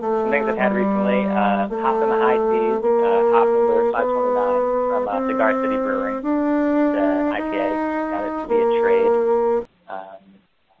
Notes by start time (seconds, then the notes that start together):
0.00 A3
0.57 G3
1.69 A3
2.81 A#3
3.94 B3
5.09 C4
6.22 D4
7.36 D#4
8.48 A#3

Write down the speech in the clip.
some things I've had recently, uh, Hopped on the High Seas, uh, hop number 529 from uh, Cigar City Brewing. It's an IPA. Got it via trade. Um,